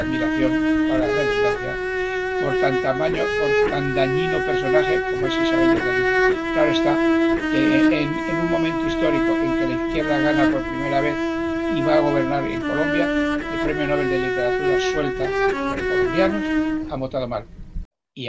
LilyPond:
\new Staff \with { instrumentName = "cello" } { \time 4/4 \tempo 4 = 114 dis'2 gis'4 fis'4~ | fis'2 gis'4 fis'4~ | fis'2 e'4 fis'4 | e'2 dis'4 e'4~ |
e'2. dis'4 | e'1 | d'4. e'8 fis'2~ | fis'4 g'8 cis'8 fis'8 e'8 dis'4 | }